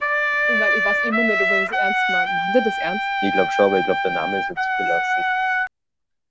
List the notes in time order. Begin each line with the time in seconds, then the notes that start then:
0.00 D5
1.11 E5
1.71 F#5
2.25 G5
4.55 F#5